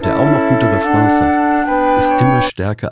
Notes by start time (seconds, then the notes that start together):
0.00 C#4 E4 A4 E5
0.83 D4 F#5
1.65 B3 B4 G5
2.09 C#5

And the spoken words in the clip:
der auch noch gute Refrains hat, ist immer stärker